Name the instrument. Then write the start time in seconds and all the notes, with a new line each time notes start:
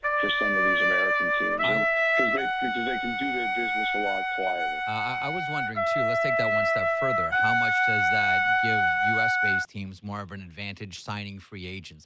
trumpet
0.03 D5
1.58 E5
2.37 F#5
5.75 E5
7.30 F#5